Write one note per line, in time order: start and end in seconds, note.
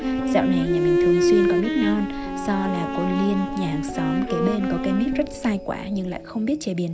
0.00 0.65 C4
0.65 1.63 F4
1.63 1.95 D#4
1.95 3.93 C#4
3.93 4.26 C4
4.28 4.59 A#3
4.59 5.24 C4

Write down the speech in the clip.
Dạo này nhà mình thường xuyên có mít non Do là cô Liên, nhà hàng xóm kế bên có cây mít rất sai quả Nhưng lại không biết chế biến